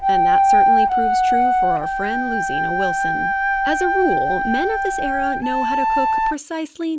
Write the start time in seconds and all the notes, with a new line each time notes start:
0.00 G5
0.88 F#5
1.79 G5
5.42 A5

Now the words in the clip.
and that certainly proves true for our friend Luzena Wilson. As a rule, men of this era know how to cook precisely